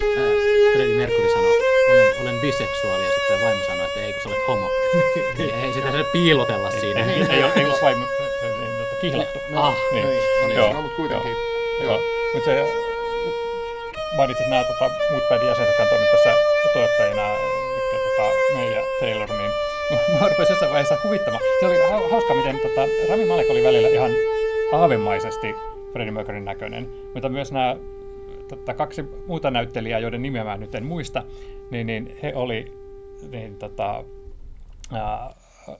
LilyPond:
\new Staff \with { instrumentName = "violin" } { \time 4/4 \tempo 4 = 56 gis'4 ais'8 c''8 cis''2 | c''4 cis''2.~ | cis''4 c''4 ais'2~ | ais'4 dis''4 d''2 |
c''2 d''2 | c''8 ais'8 a'2. | g'1~ | g'1 | }